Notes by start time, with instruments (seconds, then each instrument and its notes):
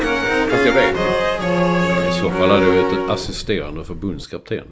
0.00 double bass A#3, cello C#4, violin A#4 F#5
0.26 double bass C4, cello D#4
0.48 double bass C#4, cello F4, violin G#4 F5
0.68 cello F#4, violin A#4
0.94 double bass F#3, cello G#4, violin C5 D#5
1.39 double bass F3, violin C#5
2.29 double bass F#3, cello C#4, violin F#4 A#4